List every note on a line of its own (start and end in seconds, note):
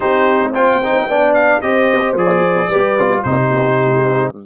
0.00 1.05 C4
0.00 0.53 D#4
0.00 0.51 G4
0.00 0.52 C5
0.53 0.81 F4
0.53 1.07 C5
0.53 1.33 G5
0.84 1.09 D#4
1.05 1.59 B3
1.05 1.62 D4
1.05 1.62 D5
1.33 1.60 F5
1.61 2.14 C4
1.61 2.16 G4
1.61 2.68 C5
1.61 2.15 D#5
2.14 2.68 F3
2.14 2.71 G#4
2.14 3.23 D5
2.68 3.23 G3
2.68 2.99 G4
2.68 3.22 B4
2.99 3.25 F4
3.23 4.30 C3
3.23 4.30 D#4
3.23 4.30 G4
3.23 4.30 C5